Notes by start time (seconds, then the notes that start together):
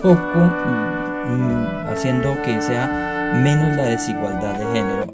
0.00 B3 D4 F#4 D5
1.36 G3 B4 E5
1.82 A3 C#4 A4
2.29 D3 D4 F#5
4.11 D4
4.36 B4
4.57 A#3 C#4 C#5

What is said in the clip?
poco mm, mm, haciendo que sea menos la desigualdad de género